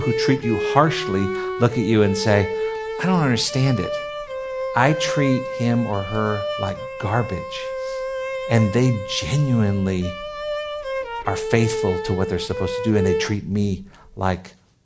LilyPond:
\new Staff \with { instrumentName = "violin" } { \time 4/4 \tempo 4 = 144 a'4 gis'4 fis'2 | a'1~ | a'16 d''2 c''4.~ c''16~ | c''2~ c''16 d''4.~ d''16~ |
d''16 c''2.~ c''8.~ | c''1 | d''2 c''8 ais'8 a'4~ | a'2 b'4 a'4 | }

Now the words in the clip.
who treat you harshly look at you and say, I don't understand it. I treat him or her like garbage. And they genuinely are faithful to what they're supposed to do, and they treat me like